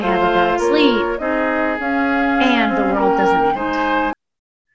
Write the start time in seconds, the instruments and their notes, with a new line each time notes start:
0.00 bassoon A3, clarinet F4, oboe C5, flute F5
0.58 bassoon A#3, oboe A#4, flute C#5
1.18 bassoon C4, clarinet D#4, oboe G#4, flute D#5
1.78 bassoon C#4, clarinet C#4, flute F5
2.67 bassoon C4
2.94 bassoon A#3, oboe A#4, flute G5
3.54 bassoon G#3, clarinet D#4, oboe C5, flute G#5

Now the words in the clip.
have a bad sleep. And the world doesn't end.